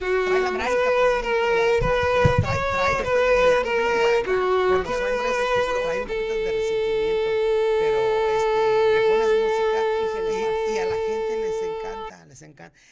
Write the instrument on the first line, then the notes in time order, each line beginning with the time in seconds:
violin
0.00 F#4
0.64 B4
1.22 A#4
1.80 B4
2.44 C#5
3.03 B4
3.63 A#4
4.26 F#4
4.85 B4
6.08 A4